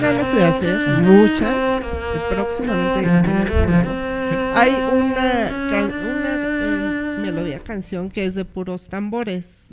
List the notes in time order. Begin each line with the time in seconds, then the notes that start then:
0.00 A#3
0.20 C4
0.64 D4
1.03 D#4
1.42 C4
1.81 A#3
2.67 C4
3.03 F3
3.26 G3
3.48 A3
3.68 F3
3.84 C4
5.49 C#4
5.90 D4